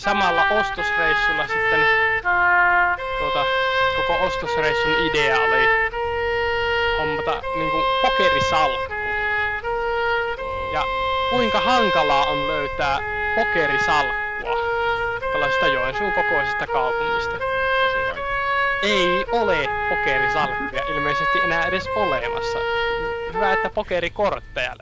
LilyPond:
\new Staff \with { instrumentName = "oboe" } { \time 4/4 \tempo 4 = 81 g'4 gis'4 a'4 f'4 | c''2 ais'4 a'4 | ais'2 c''2 | gis'4 ais'4 c''2~ |
c''4. gis'2 ais'8~ | ais'8 c''4 gis'4 ais'4 c''8~ | c''8 cis''4 c''8 ais'8 gis'4. | cis''4. c''8 ais'4. a'8 | }